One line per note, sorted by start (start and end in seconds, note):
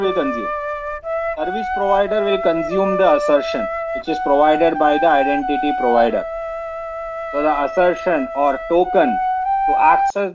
0.00 1.01 D5
1.02 1.36 E5
1.36 2.04 F#5
2.04 2.70 E5
2.70 3.35 D5
3.35 4.03 E5
4.05 4.72 F#5
4.73 5.40 G5
5.40 6.08 F#5
6.09 8.78 E5
8.81 9.44 F#5
9.44 10.10 G5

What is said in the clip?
will consume? Service provider will consume the assertion which is provided by the identity provider. So the assertion or token to access